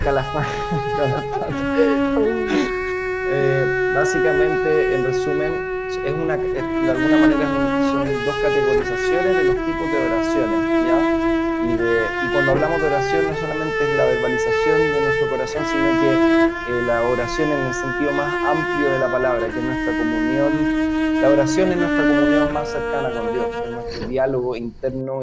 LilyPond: \new Staff \with { instrumentName = "cello" } { \time 4/4 \tempo 4 = 80 gis'2 cis'4 fis'4~ | fis'1~ | fis'8. e'8 dis'8 cis'4 gis'4 fis'16~ | fis'8. e'2. f'16~ |
f'8. g'4 a'2~ a'16~ | a'8. e'4~ e'16 f'2~ | f'2 dis'2~ | dis'4 d'4 ais2 | }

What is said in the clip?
calafa- calafáticas. Uh, Eh, básicamente, en resumen, es una, es- de alguna manera es un- son dos categorizaciones de los tipos de oraciones, ¿ya? Y, de, y cuando hablamos de oración, no solamente es la verbalización de nuestro corazón, sino que eh, la oración en el sentido más amplio de la palabra, que es nuestra comunión. La oración es nuestra comunión más cercana con Dios, es nuestro diálogo interno